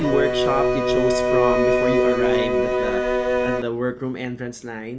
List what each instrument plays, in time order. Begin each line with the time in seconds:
0.00 cello B2, viola F#4, violin B4 D#5
2.71 cello B3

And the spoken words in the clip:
you workshopped, you chose from before you arrived at the at the workroom entrance line?